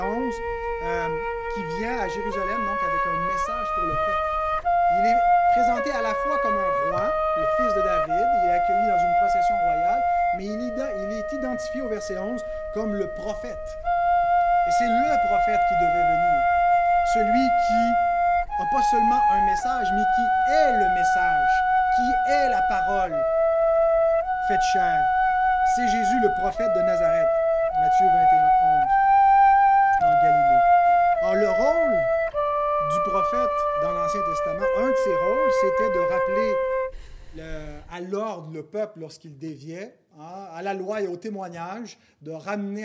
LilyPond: \new Staff \with { instrumentName = "flute" } { \time 4/4 \tempo 4 = 52 ais'2 cis''4 dis''4 | f''4 cis''4 dis''4 f''4~ | f''4 dis''2. | f''1 |
gis''4 fis''2. | e''4 fis''2 e''4 | fis''4 g''4 f''4 e''4 | d''2 c''2 | }